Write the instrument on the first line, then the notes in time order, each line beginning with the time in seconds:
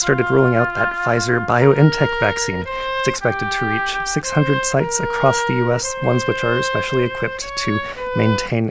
oboe
0.00 F4
1.59 A#4
2.65 C5
3.20 G4
4.23 C5
4.78 A#4
5.83 C5
7.41 C#5
7.96 B4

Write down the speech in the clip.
started rolling out that Pfizer BioNTech vaccine. It's expected to reach 600 sites across the U.S., ones which are specially equipped to maintain